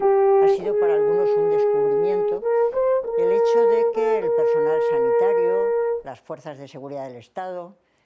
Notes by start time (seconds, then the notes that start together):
0.00 G4
0.62 G#4
2.41 A#4
2.72 C5
3.04 A#4
3.94 A4
4.21 A#4